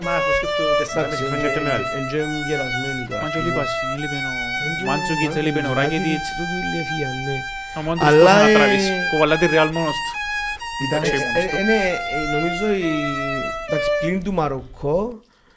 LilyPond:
\new Staff \with { instrumentName = "violin" } { \time 4/4 \tempo 4 = 136 cis''4 d''4 e''2~ | e''4 fis''2 e''4~ | e''4 fis''2 a''4 | g''1~ |
g''2 ais''4 gis''4 | g''4 gis''4 ais''4 gis''4 | ais''4 gis''4 g''4 f''4~ | f''4 e''2 d''4 | }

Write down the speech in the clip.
Μα αφού σκέφτομαι εντάξει, 4,5 χρόνια πιο μεγάλη. εν- εν- εν γερασμένοι τώρα. Μα και ακριβώς. λείπασαι. Έλειπε ο Εν και- Μάντσουκιτς, έλειπε ο Μάντσουκιτς, Ράκετιτς. τούτοι όλοι έφυγαν, ναι. Ο μόνος τους Αλλά, πώς να ε, τραβήσει. Κουβαλά τη Ρεάλ μόνος του. Ήταν Εντάξει, Ε, μόνος ε, του. ε, ναι, ε, νομίζω η- εντάξει, πλην του Μαροκό,